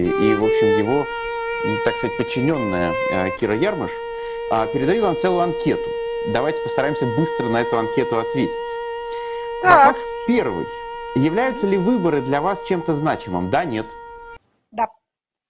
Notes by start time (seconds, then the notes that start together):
0.05 G4
0.42 A4
0.83 A#4
2.54 C5
3.40 A#4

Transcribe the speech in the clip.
и, в общем, его, так сказать, подчиненная э, Кира Ярмаш, э, передают нам целую анкету– Давайте постараемся быстро на эту анкету ответить. Так. Вопрос первый. Являются ли выборы для вас чем-то значимым? Да, нет? Да.